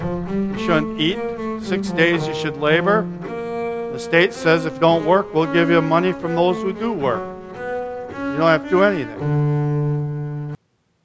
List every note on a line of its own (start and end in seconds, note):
0.00 0.25 F3
0.27 0.54 G3
0.55 1.09 A3
1.10 1.37 A#3
1.37 1.64 A3
1.64 1.87 G3
1.87 2.14 F3
2.17 2.69 D#3
2.69 3.23 F3
3.27 4.34 A#3
4.34 4.88 C4
4.89 5.40 G#3
5.40 6.21 C#4
6.22 6.47 B3
6.47 6.74 A3
6.74 7.01 G#3
7.01 7.55 F#3
7.56 8.10 B3
8.12 8.63 C#4
8.63 9.17 D4
9.20 10.55 D3